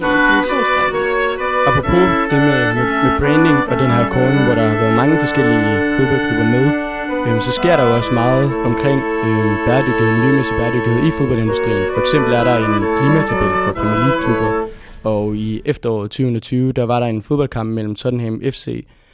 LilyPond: <<
  \new Staff \with { instrumentName = "oboe" } { \time 4/4 \tempo 4 = 131 b'4 d''4 cis''4 d''4 | e''4 fis''4 e''4 d''4 | e''4 fis''4 e''4 fis''4~ | fis''1~ |
fis''8 e''4 d''4 cis''4.~ | cis''1~ | cis''2 d''4 e''8 d''8 | cis''4 d''4 e''4 cis''4 | }
  \new Staff \with { instrumentName = "oboe" } { \time 4/4 fis'4 b'4 cis''4 b'4 | a'2. fis'4 | a'1~ | a'2.~ a'8 b'8~ |
b'2~ b'8 a'4.~ | a'1~ | a'4 cis''4 b'2 | a'2 b'4. a'8 | }
  \new Staff \with { instrumentName = "clarinet" } { \time 4/4 d'4 fis'2. | e'4 d'4 cis'4 d'4 | cis'4 d'4. cis'8 d'4~ | d'1~ |
d'8 b4 e'2~ e'8~ | e'1~ | e'4 fis'2 e'4~ | e'4 fis'4 e'2 | }
  \new Staff \with { instrumentName = "bassoon" } { \time 4/4 b2 ais4 b4 | cis'4 d'4 a4 b4 | a8 g8 fis8 g8 a4 d4~ | d2~ d8 d'4 b8~ |
b8 gis2 a4.~ | a1~ | a4 ais4 b8 a8 gis4 | a8 g8 fis4 gis8 e8 a4 | }
>>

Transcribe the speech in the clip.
eller en kommunikationsstrategi. Apropos det med, med, med branding og den her kåring, hvor der har været mange forskellige fodboldklubber med, øhm, så sker der jo også meget omkring øhm, bæredygtighed, miljømæssig bæredygtighed i fodboldindustrien. For eksempel er der en klimatabel for Premier League-klubber, og i efteråret 2020, der var der en fodboldkamp mellem Tottenham FC